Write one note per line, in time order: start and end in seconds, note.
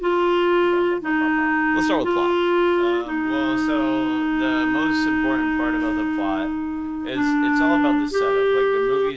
0.00 1.01 F4
1.01 2.02 D#4
2.02 3.04 F4
3.04 7.11 D#4
7.13 8.11 D4
8.11 9.12 G4